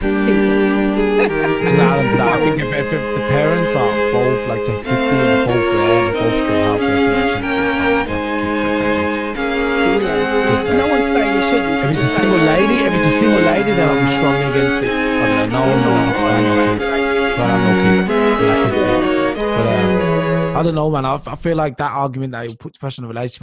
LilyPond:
<<
  \new Staff \with { instrumentName = "violin" } { \time 4/4 \tempo 4 = 93 g'4. gis'8 ais'2 | c''2.~ c''8 f''8~ | f''8 cis''4 dis''4 f''4 g''8~ | g''8 gis''2 f''4 fis''8~ |
fis''8 f''2 fis''4 gis''8~ | gis''8 fis''8 f''4. fis''8 gis''4 | fis''2 f''4 fis''4 | e''4 dis''8 cis''8 dis''4 cis''4 | }
  \new Staff \with { instrumentName = "violin" } { \time 4/4 d'2 g'8 gis'8 ais'4 | gis'2.~ gis'8 c''8~ | c''8 ais'4. gis'4. ais'8~ | ais'8 c''2 gis'4.~ |
gis'2~ gis'8 cis''4. | c''4 gis'2. | ais'4 c''4 gis'4 ais'4 | gis'4 fis'4 b'2 | }
  \new Staff \with { instrumentName = "viola" } { \time 4/4 ais2 dis'2~ | dis'2.~ dis'8 c'8~ | c'8 f'4 dis'4 cis'8 c'16 cis'8.~ | cis'8 dis'2 cis'4 gis8~ |
gis8 cis'2 dis'4 cis'8 | dis'4 cis'2 dis'4 | cis'4 dis'4 cis'2 | b8 cis'8 dis'4 gis'2 | }
  \new Staff \with { instrumentName = "cello" } { \time 4/4 g2 dis8 f8 g8 dis8 | gis2.~ gis8 a8~ | a8 ais4 c'4 cis'4 ais8~ | ais8 gis2 ais4 c'8~ |
c'8 cis'2 a4 gis8~ | gis4 cis4 cis'4 c'4 | ais4 gis4 cis'4 fis4 | gis8 ais8 b8 ais8 gis8 fis8 e4 | }
>>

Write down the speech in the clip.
Simple. I'm just gonna add on to that. I think if, if if the parents are both like say 50 and they're both there and they're both still healthy, I think it shouldn't be a problem to have kids at that age. Yeah, there's no one's saying you shouldn't. If it's a single lady, if it's a single lady, then I'm strongly against it. I'd be like, no, It's no, no, I have no anyway in a kids. relationship. Don't have no put kids. pressure on a When it's relationship. 50. But um, Yeah. I don't know, man. I, I feel like that argument that you put pressure on a relationship.